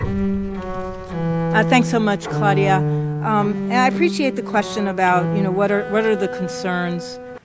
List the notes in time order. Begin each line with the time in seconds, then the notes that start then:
0.02 G3
0.56 F#3
1.12 E3
2.30 D3
3.42 G3
4.56 F#3
5.10 E3
5.67 B3